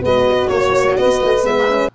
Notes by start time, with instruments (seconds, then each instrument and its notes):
0.00 tuba B3, horn F#4, saxophone B4, violin D#5
0.48 tuba A#3, violin C#5, saxophone C#5
0.96 tuba B3, saxophone B4, violin D#5
1.21 tuba A3
1.42 tuba G#3, horn B3, violin E5
1.67 horn C#4